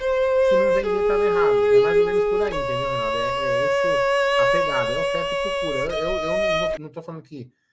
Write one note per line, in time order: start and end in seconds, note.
0.00 0.83 C5
0.83 2.51 G#4
2.51 5.89 C#5
5.89 6.74 D#5